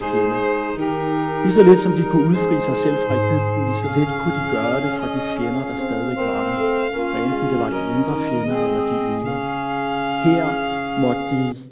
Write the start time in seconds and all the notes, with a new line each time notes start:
0.00 G#3 D#4 G#4 C5
0.75 D#3 G4 A#4
1.53 G3 A#4
2.31 G#3 G#4 C5
3.07 G#2
3.82 C#3 C#4 F5
4.58 C#4
5.00 D#5
5.39 F5
5.78 C4
6.14 A#3 C4 C5
6.57 A3
6.89 A#3 C#4 F4
7.29 G#3
7.69 F#3 A#4 D#5
8.06 D#3
8.44 G#3 C4 G#4
9.22 C#3 C#4 F5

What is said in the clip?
fjender. Lige så lidt som de kunne udfri sig selv fra Ægypten, lige så lidt kunne de gøre det fra de fjender, der stadigvæk var der. Hvad enten det var de indre fjender eller de ydre. Her måtte de